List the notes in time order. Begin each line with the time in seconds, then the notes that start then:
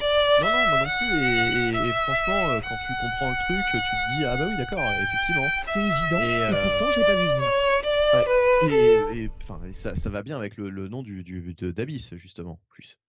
0.00 D5
0.42 E5
0.85 F#5
1.73 E5
2.62 F#5
4.76 G5
5.66 E5
6.52 D5
7.39 C#5
7.83 D5
8.25 B4
8.69 A4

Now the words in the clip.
Non, non, moi non plus. Et, franchement, euh, quand tu comprends le truc, tu te dis ah bah oui, d'accord, effectivement. C'est évident. Et, et, euh, pourtant, je l'ai pas vu venir. Ouais. Et, enfin, ça, ça va bien avec le, le nom du, du d'Abyss justement, plus.